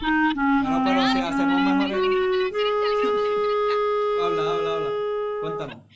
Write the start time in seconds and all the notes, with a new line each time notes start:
0.01 D#4
0.34 C#4
0.63 C4
1.26 C#4
1.89 F#4
2.50 G#4